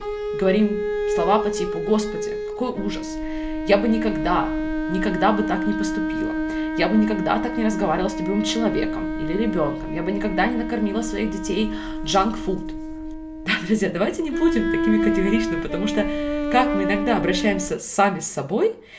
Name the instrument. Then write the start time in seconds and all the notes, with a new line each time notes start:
viola
0.00 G#4
2.74 D#4
14.31 E4
15.67 D4